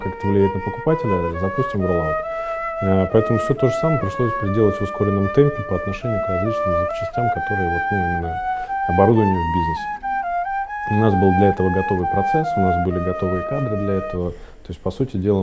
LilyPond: \new Staff \with { instrumentName = "flute" } { \time 4/4 \tempo 4 = 135 ais'2 b'4 cis''4 | dis''4 e''2 dis''4 | e''4 cis''4 d''2~ | d''4. e''4 d''4 e''8 |
f''8 g''2 fis''4 g''8~ | g''8 a''8 ais''4 gis''8 g''8 f''8 g''8 | gis''4 g''4 gis''4 g''4 | f''4 dis''2. | }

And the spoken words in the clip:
как это влияет на покупателя, запустим в роллаут. Э, поэтому все то же самое пришлось приделать в ускоренном темпе по отношению к различным запчастям, которые вот, ну, именно оборудованию в бизнесе. У нас был для этого готовый процесс, у нас были готовые кадры для этого. То есть, по сути дела,